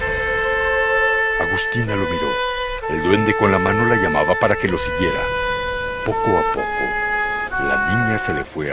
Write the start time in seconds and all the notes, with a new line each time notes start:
0.00 A4
1.87 B4
2.81 A4
4.68 B4
6.10 A4
6.56 G#4
7.50 F#4